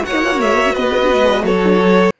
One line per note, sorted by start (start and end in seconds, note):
0.00 2.09 F#4
0.00 0.40 F#5
0.06 0.75 A#3
0.06 0.73 C#5
0.41 0.74 E5
0.73 1.42 B3
0.73 1.42 B4
0.73 1.44 D#5
1.42 2.11 F#3
1.42 2.11 A4
1.42 2.11 C#5